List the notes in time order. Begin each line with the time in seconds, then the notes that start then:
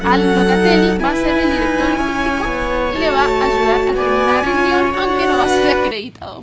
0.00 F#3 C#4 A4 F#5
0.49 D#4
0.99 E4 B4 G#5
1.49 D#4
1.97 C#4 C#5
2.45 B3
2.93 A3 F#4 A5
3.93 B3 D5 G#5
4.43 C#4 F4 C#5
4.92 D4 F#4 F#5
5.43 B4